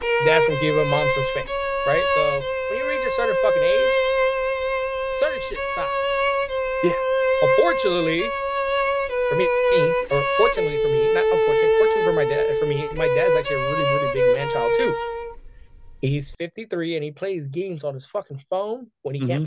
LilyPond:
\new Staff \with { instrumentName = "violin" } { \time 4/4 \tempo 4 = 125 ais'4 c''2 cis''4~ | cis''4 c''2.~ | c''2.~ c''8 cis''8~ | cis''4. c''2~ c''8~ |
c''4 cis''2 b'4~ | b'4 cis''4 a'2~ | a'2. b'4 | cis''4. b'8 ais'2 | }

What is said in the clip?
dad from Cuba, mom's from Spain, right? So when you reach a certain fucking age, certain shit stops. Yeah. Unfortunately, for me, or fortunately for me, not unfortunately, fortunately for my dad, for me, my dad's actually a really, really big man child too. He's 53 and he plays games on his fucking phone when he can't Mhm.